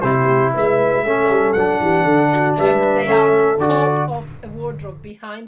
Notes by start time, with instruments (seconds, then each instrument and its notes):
0.00 tuba C3, trombone E4, horn G4, trumpet C5
0.53 tuba G#3, horn B4, trumpet E5
1.04 tuba A3, trombone C#4, horn A4
1.29 tuba G3
1.52 tuba F#3, trombone D4, trumpet F#5
1.80 tuba E3, horn G4
2.04 tuba D3, horn A4
2.33 horn F#4
2.58 tuba G3, horn B4, trumpet E5
3.05 tuba A3, trombone C#4, horn A4
3.57 tuba D3, trombone F#4, trumpet D5